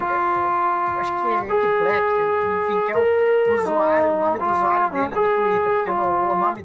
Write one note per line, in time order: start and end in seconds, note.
0.00 1.46 F4
1.49 2.93 G#4
2.93 3.65 A#4
3.65 4.38 D#4
4.39 4.91 F4
4.91 5.10 C#4
5.15 5.87 G#4
5.87 6.56 F4